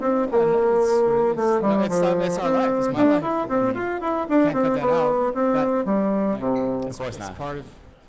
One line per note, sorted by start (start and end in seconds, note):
0.00 0.27 C4
0.31 1.35 A#3
1.35 1.61 A3
1.61 1.88 G3
1.88 2.41 F3
2.41 2.94 C4
2.95 3.21 D4
3.21 3.48 E4
3.48 3.74 C4
3.74 4.00 F4
4.00 4.27 E4
4.29 4.52 D4
4.52 4.79 C4
4.80 5.33 B3
5.33 5.85 C4
5.85 6.38 G3
6.39 6.92 C3